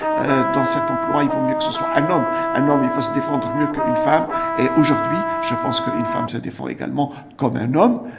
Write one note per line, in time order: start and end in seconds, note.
0.00 0.25 D#4
0.27 1.27 E4
1.27 1.73 D#4
1.73 3.75 E4
3.77 4.27 D#4
4.29 6.29 E4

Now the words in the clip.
euh, dans cet emploi, il vaut mieux que ce soit un homme. Un homme, il va se défendre mieux qu'une femme. Aujourd'hui, je pense qu'une femme se défend également comme un homme,